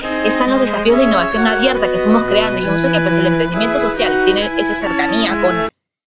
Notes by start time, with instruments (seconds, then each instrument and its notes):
0.00 cello C4, viola D#4, oboe G#4, clarinet D#5
0.45 cello G#3, viola G#4, oboe C5
0.87 cello C#4, oboe C#5, clarinet E5
1.32 cello A#3, viola F#4, clarinet F#5
1.74 cello B3, oboe B4, clarinet D#5
2.20 cello B2
2.62 cello E3, viola E4, clarinet G#5
3.52 cello E4, viola G#4, clarinet E5
3.95 cello D#4, viola F#4, clarinet F#5
4.39 viola E4, cello E4, clarinet G#5
4.80 cello C#4, oboe C#5, clarinet A5
5.07 oboe D#5
5.25 cello G#3, oboe E5, clarinet G#5
5.49 cello A3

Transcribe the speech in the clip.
Están los desafíos de innovación abierta que fuimos creando. Dijimos, ok, pues el emprendimiento social tiene esa cercanía con,